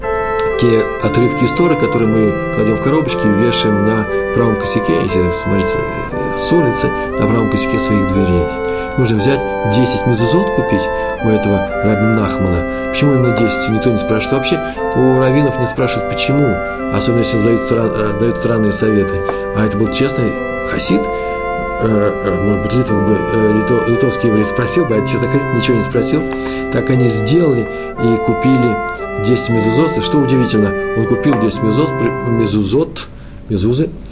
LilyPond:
<<
  \new Staff \with { instrumentName = "trumpet" } { \time 4/4 \tempo 4 = 59 e''4 f''4 e''4 d''4~ | d''4 c''4 d''4 e''4 | fis''4 g''4 a''4 g''8 f''8 | e''4 f''8 g''4 a''4 f''8~ |
f''8 e''4 d''2 e''8~ | e''8 f''4 e''4 d''4.~ | d''8 c''4 e''2 f''8~ | f''8 e''4 d''4. c''4 | }
  \new Staff \with { instrumentName = "horn" } { \time 4/4 c''4. b'8 c''2 | b'4 a'4 g'2 | a'4 b'4 c''4 d''4 | c''4. d''8 e''8 f''8 e''8 d''8~ |
d''8 c''2 b'4 c''8~ | c''2.~ c''8 b'8~ | b'8 g'4 c''2~ c''8~ | c''2~ c''8 b'8 g'4 | }
  \new Staff \with { instrumentName = "trombone" } { \time 4/4 a'8 g'8 f'4 g'4 a'4 | g'8 f'8 e'4 d'4 c'4~ | c'4 d'4 f'8 e'8 d'8 g'8~ | g'2~ g'8 c'4 g'8~ |
g'4. a'4 g'4.~ | g'8 f'4 g'4 a'4 g'8 | f'8 e'4 g'2 f'8~ | f'8 g'8 a'4 g'8. f'16 e'4 | }
  \new Staff \with { instrumentName = "tuba" } { \time 4/4 a4 d4 e4 f4 | g4 a4 b4 c'4 | a4 g4 a4 b4 | c'4. b4 a4 b8~ |
b8 c'4 f4 g4 c'8 | b8 a4 g4 f4 g8~ | g8 c4 c'4 ais4 a8~ | a8 g8 f4 g4 c4 | }
>>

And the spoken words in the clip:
те отрывки истории, которые мы кладем в коробочки и вешаем на правом косяке, если смотреть э, с улицы, на правом косяке своих дверей. Нужно взять 10 мезузот купить у этого Раби Нахмана. Почему именно 10? Никто не спрашивает. Вообще у раввинов не спрашивают, почему, особенно если дают, э, дают странные советы. А это был честный хасид, э, может быть, Литвок бы, лито, литовский еврей спросил бы, а честно хасид ничего не спросил. Так они сделали и купили 10 мезузот, и что удивительно, он купил 10 мезузот, мезузот, мезузы,